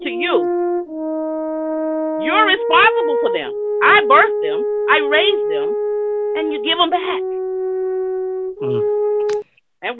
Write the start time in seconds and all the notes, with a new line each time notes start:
0.00 F4
0.86 D#4
2.55 A#4
3.42 G#4
6.86 F#4
8.56 G#4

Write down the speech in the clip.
to you. You're responsible for them. I birthed them, I raised them, and you give them back. Mm. And